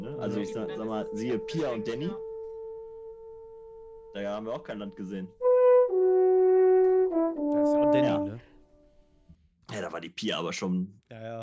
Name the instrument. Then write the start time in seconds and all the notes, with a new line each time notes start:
horn
0.00 A4
5.41 B4
5.88 F#4
7.10 E4
7.36 D4